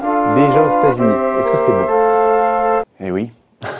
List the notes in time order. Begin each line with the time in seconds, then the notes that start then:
0.00 D4 F4 A4 F5
0.49 B4
0.96 C4 G4 C5 E5
1.43 A#3
1.87 A3 A4 F5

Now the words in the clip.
déjà aux États-Unis, est-ce que c'est bon? Eh oui,